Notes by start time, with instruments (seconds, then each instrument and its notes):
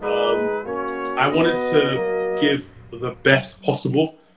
0.00 tuba G#3, trombone D#4, horn G#4, trumpet B4
0.63 tuba A#3, trombone C#4, horn F#4, trumpet C#5
1.29 tuba B3, trombone B3, trumpet D#5
1.92 tuba F#3, trombone A#3